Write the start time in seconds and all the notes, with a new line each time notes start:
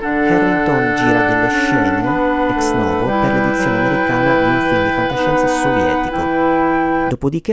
0.00 D3 D4 A4 F#5
1.04 D4
1.51 C#4
2.04 B3 B4
2.54 A3
3.04 G3 E4 G5
3.56 F#3
4.08 E3
5.08 B3 D#4 F#5
6.09 E3 E4 G5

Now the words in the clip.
Harrington gira delle scene ex novo per l'edizione americana di un film di fantascienza sovietico. Dopodiché